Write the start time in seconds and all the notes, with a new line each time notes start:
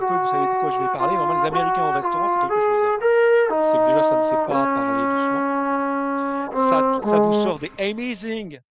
0.00 F#4
0.99 F4
1.52 F#4
2.02 F4
2.49 G#4
3.00 A#4
3.49 D#4
4.51 C#4
6.52 C4
7.03 G#3